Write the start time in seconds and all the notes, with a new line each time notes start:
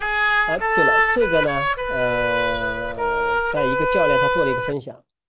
0.00 G#4
0.60 A4
1.19 B4
1.47 C#5
1.76 B4
2.97 A#4
3.55 B4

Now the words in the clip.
啊，对了，这个呢，呃，在一个教练他做了一个分享，